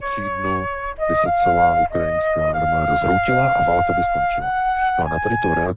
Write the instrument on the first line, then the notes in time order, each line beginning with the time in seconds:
flute
0.00 C#5
0.98 D#5
1.25 F5
1.89 D#5
2.53 F5
4.40 F#5
5.04 G#5